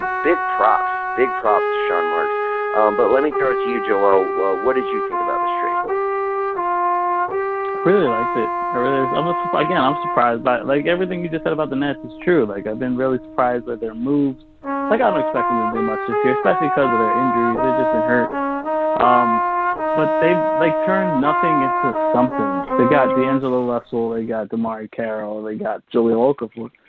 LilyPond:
\new Staff \with { instrumentName = "trombone" } { \time 4/4 \tempo 4 = 82 fis'2 gis'2~ | gis'8 g'2~ g'8 f'4 | g'4 f'4 g'4 f'4~ | f'2 dis'2~ |
dis'1 | cis'8 dis'8 f'8 g'8 gis'8 fis'8 f'4 | dis'4 cis'8 dis'8 f'4 dis'4~ | dis'4 f'4 dis'8 cis'8 c'4 | }